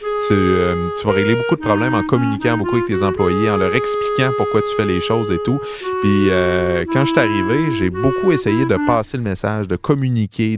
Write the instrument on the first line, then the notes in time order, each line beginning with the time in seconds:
clarinet
0.00 G#4
1.05 A#4
1.57 D#4
2.10 C#4
2.38 D#4
2.62 F4
2.89 F#4
3.15 G#4
5.80 F#4
6.84 E4
7.90 F#4
8.43 E4
8.71 D4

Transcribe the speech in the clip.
tu, euh, tu vas régler beaucoup de problèmes en communiquant beaucoup avec tes employés, en leur expliquant pourquoi tu fais les choses et tout. Puis euh, quand je suis arrivé, j'ai beaucoup essayé de passer le message, de communiquer,